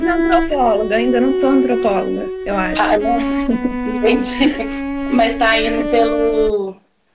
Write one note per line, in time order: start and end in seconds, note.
0.00 0.49 E4
0.49 2.49 F#4
2.50 3.00 D#4
3.00 3.49 C#4
3.49 4.49 B3
4.51 5.51 C#4
5.51 6.50 D4